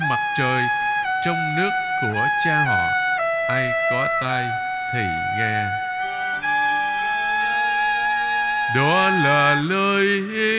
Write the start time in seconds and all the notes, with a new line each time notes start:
0.00 G#5
1.04 F#5
2.13 G#5
2.66 F#5
3.18 E5
4.28 F#5
6.41 G#5